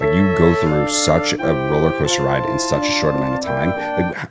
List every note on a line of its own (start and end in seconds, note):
0.00 0.69 A3
0.00 1.36 A4
0.00 0.69 C#5
0.00 0.66 E5
0.66 1.38 D4
0.66 1.37 D5
0.66 1.35 F5
1.38 2.06 E4
1.38 2.07 G4
1.38 2.76 C5
1.38 2.04 G5
2.04 2.40 F4
2.04 3.42 F4
2.04 3.42 A5
2.44 2.73 E4
2.73 3.08 D4
2.73 4.13 D5
3.11 3.45 C4
3.42 4.13 A#3
3.42 3.77 E4
3.42 4.13 G5
3.79 4.13 D4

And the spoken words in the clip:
Like you go through such a roller coaster ride in such a short amount of time. Like